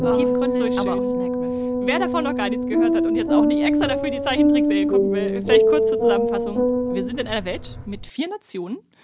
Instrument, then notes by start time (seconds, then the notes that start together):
tuba
0.00 B3
2.71 E4
3.27 D4
3.82 C#4
4.35 D4
4.89 G3
5.47 A3
6.00 A#3
6.55 B3